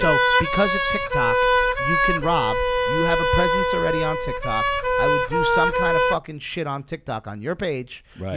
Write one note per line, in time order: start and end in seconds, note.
0.00 0.43 B4
0.43 1.09 C#5
1.10 1.75 B4
1.75 2.19 C#5
2.21 4.41 B4
4.41 4.82 C#5
4.82 5.27 B4
5.30 5.72 A#4
5.72 6.16 B4